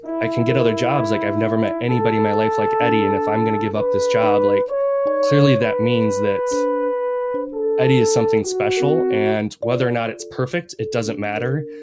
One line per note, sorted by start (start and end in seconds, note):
0.03 1.87 E4
1.87 3.74 A4
3.75 4.68 B4
4.68 5.60 C#5
5.60 7.48 B4
7.52 8.43 A4
8.43 9.37 F#4